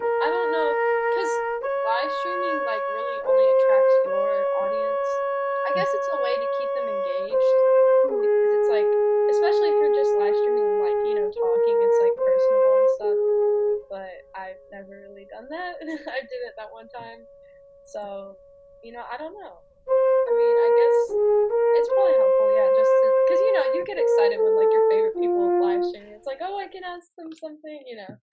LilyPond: \new Staff \with { instrumentName = "horn" } { \time 4/4 \tempo 4 = 74 ais'2 cis''2 | c''4 cis''2.~ | cis''4 c''4 gis'2~ | gis'2 ais'4 c''4 |
gis'4 cis''2.~ | cis''1~ | cis''8 c''8 ais'4 gis'8 ais'8 c''4~ | c''4. ais'8 a'4 f'4 | }